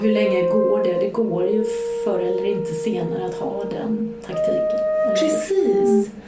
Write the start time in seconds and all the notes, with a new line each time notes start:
0.00 C5
1.14 A#4
4.31 D#5
5.48 G4